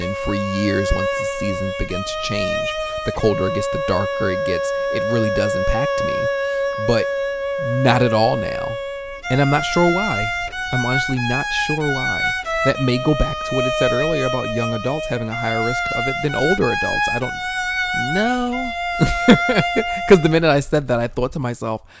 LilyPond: \new Staff \with { instrumentName = "violin" } { \time 4/4 \tempo 4 = 94 cis''2. dis''4~ | dis''4 cis''2.~ | cis''1~ | cis''2~ cis''8 f''4.~ |
f''8 fis''4 gis''4 fis''4 e''8 | dis''1 | f''4. fis''8 gis''4 fis''4~ | fis''4 f''2. | }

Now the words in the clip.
in for years once the seasons begin to change. The colder it gets, the darker it gets. It really does impact me, but not at all now and I'm not sure why. I'm honestly not sure why. That may go back to what it said earlier about young adults having a higher risk of it than older adults. I don't know. Because the minute I said that, I thought to myself,